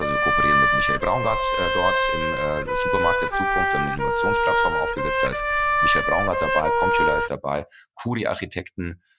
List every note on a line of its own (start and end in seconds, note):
0.00 0.99 D5
1.00 2.65 C5
2.66 3.31 B4
3.31 3.97 G4
3.98 4.96 A#4
4.96 5.29 C5
5.31 6.30 D5
6.31 6.62 C5
6.62 7.28 A#4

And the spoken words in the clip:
Also wir kooperieren mit Michael Braungart äh, dort im äh, Supermarkt der Zukunft. Wir haben eine Innovationsplattform aufgesetzt. Da ist Michael Braungart dabei, Concula ist dabei, Curi Architekten